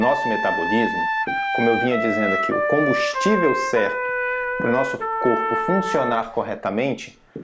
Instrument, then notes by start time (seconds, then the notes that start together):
trumpet
0.00 A5
1.26 G5
1.90 E5
2.50 D5
3.14 C5
3.74 B4
4.99 A4